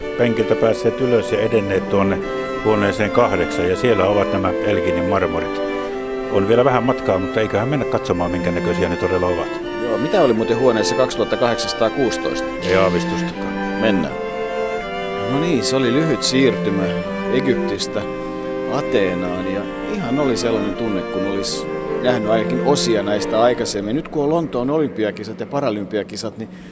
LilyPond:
<<
  \new Staff \with { instrumentName = "violin" } { \time 4/4 \tempo 4 = 81 d''2. e''4 | f''4 e''8 d''8 c''4 d''4 | e''2. a''4~ | a''4 ais''4 a''4 g''4~ |
g''4 a''4 g''4 f''4~ | f''4 e''4 d''2 | c''2. f''8 dis''8 | d''4 c''2 ais'4 | }
  \new Staff \with { instrumentName = "violin" } { \time 4/4 a'4 b'2 c''4~ | c''4 b'4 a'4 g'4~ | g'2 c''2~ | c''4 d''4 a'4 d''4 |
c''2 b'4 c''4 | d''4 c''2 b'4 | g'2. f'4~ | f'4 g'4 f'2 | }
  \new Staff \with { instrumentName = "viola" } { \time 4/4 fis'2 g'2 | c'8 d'8 e'2 d'4 | c'2 g'4 f'4~ | f'1 |
e'4 f'8 e'8 d'4 a'4 | g'2 a'4 g'8 f'8 | dis'2~ dis'8 d'8 c'4 | ais4. a16 g16 a4 d'4 | }
  \new Staff \with { instrumentName = "cello" } { \time 4/4 d'4 b4 g4 c'4 | a4 gis4 a4 b4 | c'2 c4 f4 | f'8 e'8 d'4 c'4 ais4 |
c'4 f4 g4 a4 | b4 c'4 f4 g4 | c2 c'8 ais8 a4 | ais4 dis4 f4 ais,4 | }
>>